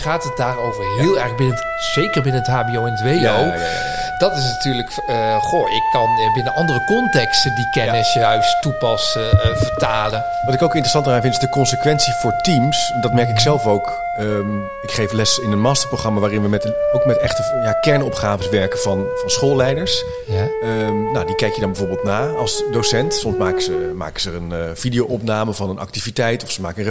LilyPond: \new Staff \with { instrumentName = "flute" } { \time 4/4 \tempo 4 = 80 b'2 e''4 fis''4~ | fis''2~ fis''8 gis''4 a''8~ | a''8 g''2 f''4 dis''8~ | dis''4. f''2~ f''8~ |
f''2. cis''4~ | cis''2 d''4 e''4 | cis''8 b'2~ b'8 a'4~ | a'4 b'8 a'8 gis'4 fis'4 | }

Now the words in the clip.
gaat het daarover heel erg binnen het, zeker binnen het HBO en het WO. Dat is natuurlijk, uh, goh, ik kan binnen andere contexten die kennis juist toepassen, uh, vertalen. Wat ik ook interessant aan vind is de consequentie voor teams. Dat merk ik zelf ook Um, ik geef les in een masterprogramma waarin we met, ook met echte ja, kernopgaves werken van, van schoolleiders. Ja. Um, nou, die kijk je dan bijvoorbeeld na als docent. Soms maken ze, maken ze een uh, videoopname van een activiteit of ze maken een